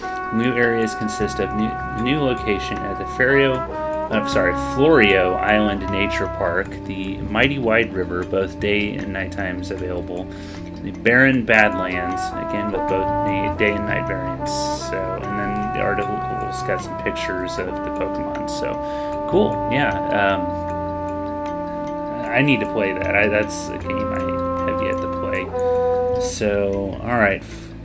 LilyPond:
\new Staff \with { instrumentName = "trombone" } { \time 4/4 \tempo 4 = 73 fis'1 | e'8 dis'8 cis'4 fis'4 e'4 | d'1~ | d'2 e'8 fis'8 e'8 d'8~ |
d'8 e'4 d'8 e'8 fis'4.~ | fis'8 e'4 d'2~ d'8~ | d'1~ | d'4 c'2 b4 | }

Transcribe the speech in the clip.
new areas consist of new new location at the Ferio, uh, sorry, Florio Island Nature Park, the Mighty Wide River, both day and night times available, the Barren Badlands, again with both day and night variants. So, and then the article's got some pictures of the Pokemon. So, cool. Yeah. Um, I need to play that. I, that's a game I have yet to play. So, all right,